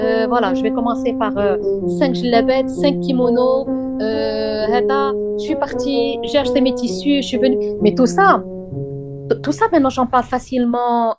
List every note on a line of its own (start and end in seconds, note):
0.00 0.45 B3
0.45 1.36 C4
1.37 1.60 G#3
1.62 1.80 G3
1.80 2.26 F3
2.32 2.75 C4
2.75 3.21 F3
3.21 3.65 A#3
3.65 4.11 C4
4.12 4.58 C#4
4.62 5.48 G#3
5.48 5.70 C#4
5.72 5.92 B3
5.92 6.38 A#3
6.42 6.87 B3
6.87 7.32 F#3
7.32 7.78 G#3
7.80 8.25 F3
8.25 8.71 F#3
8.71 9.62 C#3